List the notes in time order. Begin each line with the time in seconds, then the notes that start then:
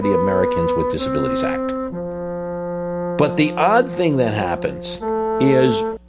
0.00 B3
0.97 C4
1.91 F3
5.00 A3